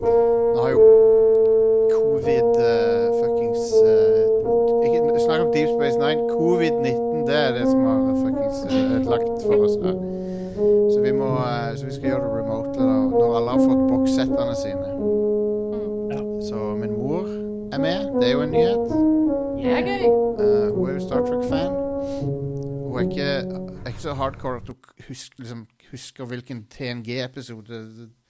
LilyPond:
\new Staff \with { instrumentName = "tuba" } { \time 4/4 \tempo 4 = 81 ais4 a2 ais4~ | ais4 a4 ais2~ | ais2~ ais16 c'4 cis'8 c'16~ | c'16 ais8 gis8 fis4 gis4 cis8.~ |
cis16 cis'4 c'8 ais8 c'4 cis'8.~ | cis'16 gis2.~ gis8. | cis'8 b8 ais8 dis'8 cis'8 b8 ais8 gis8 | fis8 b8 cis'4 cis4 fis4 | }